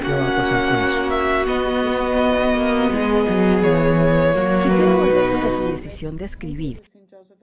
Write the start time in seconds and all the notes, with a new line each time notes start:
0.00 A#3 C#4 F#4 F#5
1.09 E5
1.44 B3 D#5
2.53 A#3
2.90 G#3 G#4
3.28 F#3
3.62 E3 C#5
4.33 F#3 A#3 F#4
4.69 B4
5.06 B2 D#4